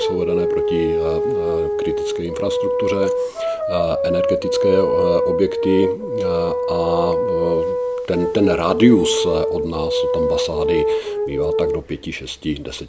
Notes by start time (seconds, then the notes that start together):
0.00 A4
0.13 G#4
2.26 B4
3.35 E5
3.59 D#5
3.88 C#5
4.40 B4
5.45 A#4
5.99 B4
8.10 A4
8.33 G#4
8.64 A4
9.71 B4
10.51 A4
11.03 G#4
11.30 A4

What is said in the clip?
jsou vedené proti kritické infrastruktuře, energetické objekty a ten, ten rádius od nás, od ambasády, bývá tak do 5, 6, 10